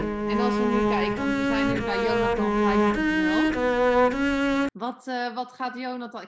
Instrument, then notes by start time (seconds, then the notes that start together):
cello
0.00 G#3
1.17 C#4
1.78 A#3
2.37 G#3
2.94 D#4
3.53 B3
4.11 C#4